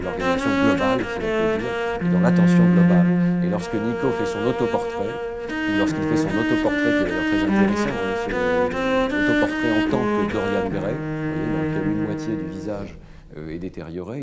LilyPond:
\new Staff \with { instrumentName = "cello" } { \time 4/4 \tempo 4 = 150 ais8 c'8 cis'4 c'8 ais8 a4 | ais4 f2.~ | f4 ais2.~ | ais4.~ ais16 dis'4 dis4 dis'16~ |
dis'8. d'4 dis'4 g8 gis8 ais16~ | ais8. b4 c'4 d'4 dis'16~ | dis'8. gis4 ais4 dis4~ dis16~ | dis1 | }